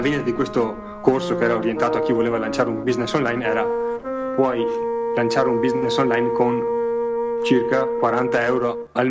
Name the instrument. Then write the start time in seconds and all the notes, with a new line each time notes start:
bassoon
0.01 G#3
1.15 F3
1.74 D#3
2.28 C#3
2.87 G#3
3.41 A#3
4.03 C4
4.56 A#3